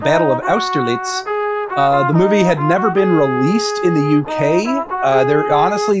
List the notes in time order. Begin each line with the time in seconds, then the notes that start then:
0.01 D#4
0.42 F#4
1.26 G#4
1.69 F#4
1.92 F4
2.13 D#4
2.56 F4
2.77 F#4
2.95 G#4
4.26 D#4
4.64 E4
4.90 F#4
5.10 G#4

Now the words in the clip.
Battle of Austerlitz. Uh, the movie had never been released in the UK. Uh, there, honestly,